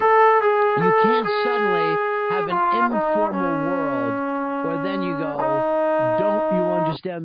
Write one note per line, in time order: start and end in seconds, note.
0.00 0.41 A4
0.41 0.81 G#4
0.81 1.22 A4
1.24 2.48 G#4
2.49 2.91 F4
2.91 3.31 D#4
3.31 5.38 C#4
5.40 6.95 D#4